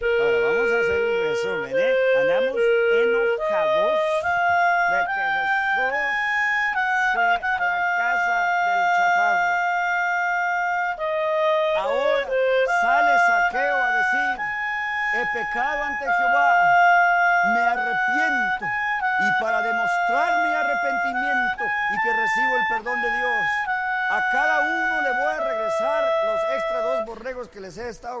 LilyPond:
\new Staff \with { instrumentName = "clarinet" } { \time 4/4 \tempo 4 = 71 ais'2 c''4 ais'4 | dis''4 f''4 g''4 gis''4 | fis''8 f''16 fis''16 f''2.~ | f''4 dis''4 cis''8 c''8 f''4 |
fis''4 gis''2 f''4~ | f''4 fis''4 gis''8 fis''8 f''4~ | f''4 fis''8 gis''8 a''4 gis''4 | fis''2 e''2 | }